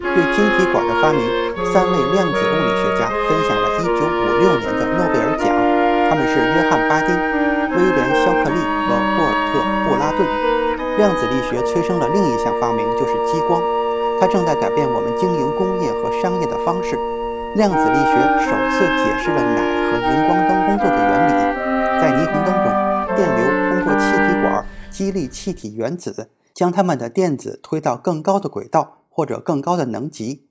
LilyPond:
<<
  \new Staff \with { instrumentName = "flute" } { \time 4/4 \tempo 4 = 78 cis''2. dis''4~ | dis''4 d''4 dis''4 f''4 | g''2 gis''8 g''8 ais''4~ | ais''2 gis''4 ais''4~ |
ais''1~ | ais''2. g''4 | gis''2 g''4 f''4 | dis''4 d''4 c''4 ais'4 | }
  \new Staff \with { instrumentName = "oboe" } { \time 4/4 gis'4 ais'8 c''8 cis''2 | c''4 ais'4. a'8 ais'4~ | ais'2 c''4 cis''4~ | cis''4 b'4 dis''4 d''4~ |
d''1~ | d''2. ais'4 | c''4 ais'2 g'4~ | g'2 a'4 g'4 | }
  \new Staff \with { instrumentName = "clarinet" } { \time 4/4 f'2 gis'4 ais'4 | gis'4 f'4 dis'4 f'4 | dis'1~ | dis'2. f'4~ |
f'1~ | f'2. dis'4~ | dis'4 f'4 dis'4 d'4 | c'4 b4 a8 d'4. | }
  \new Staff \with { instrumentName = "bassoon" } { \time 4/4 cis'8 c'8 ais4 f4 fis4 | gis4 ais4 c'4 d'4 | dis'4. d'8 c'8 ais8 gis8 g8 | gis8 g8 gis8 ais8 b4 ais4~ |
ais1~ | ais2. dis'8 d'8 | c'4 d'4 dis'4 b4 | c'4 g4 fis4 g4 | }
>>